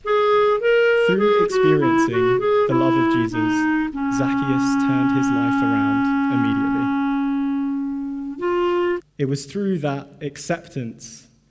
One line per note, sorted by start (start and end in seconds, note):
0.04 0.60 G#4
0.60 1.17 A#4
1.17 1.47 G#4
1.49 1.78 F#4
1.78 2.08 E4
2.09 2.39 F#4
2.39 2.68 G#4
2.68 3.28 E4
3.29 3.89 D#4
3.92 8.38 C#4
8.38 8.98 F4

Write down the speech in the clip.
Through experiencing the love of Jesus, Zacchaeus turned his life around immediately. It was through that acceptance,